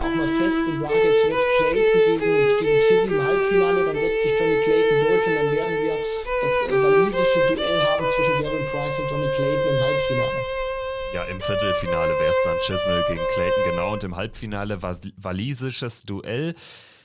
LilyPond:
\new Staff \with { instrumentName = "violin" } { \time 4/4 \tempo 4 = 137 e'2 a'4 b'4 | a'4 gis'4 a'4 g'4~ | g'4 a'2.~ | a'2~ a'16 b'4 g'8.~ |
g'16 c''4 d''4 b'4 c''8.~ | c''1~ | c''2 d''4 c''4~ | c''4 d''4 c''2 | }